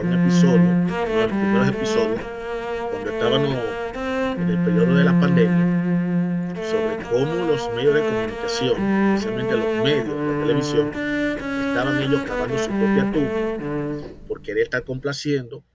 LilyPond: \new Staff \with { instrumentName = "cello" } { \time 4/4 \tempo 4 = 137 f2 ais8 a8 g4 | a4 ais2 a4 | ais4 c'4 f2~ | f2. a4 |
ais2 a4 ais4 | g4 a2 d4~ | d4 d'4 cis'4 d'8 cis'8 | b8 a8 g4 a4 d4 | }